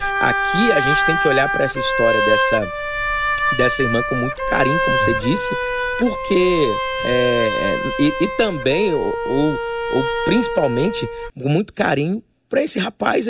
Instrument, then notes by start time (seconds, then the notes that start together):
oboe
0.00 G4
1.75 C5
2.61 D5
4.37 C5
5.22 B4
6.04 C5
8.69 A#4